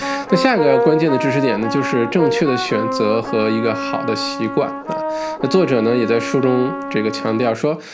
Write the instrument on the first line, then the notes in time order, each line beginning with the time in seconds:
trombone
0.00 C#4
0.27 C4
0.54 A#3
1.06 D#4
1.61 C#4
2.16 A#3
2.43 F#4
2.69 C4
3.25 C#4
4.85 D#4
5.41 C#4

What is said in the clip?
那下一个关键的知识点呢，就是正确的选择和一个好的习惯啊。那作者呢也在书中这个强调说，